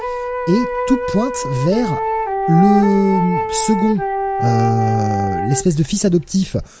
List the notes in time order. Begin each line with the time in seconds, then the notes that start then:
0.00 B4
1.70 A4
2.26 G4
2.81 A4
3.96 G4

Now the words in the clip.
et tout pointe vers le second, euh, l'espèce de fils adoptif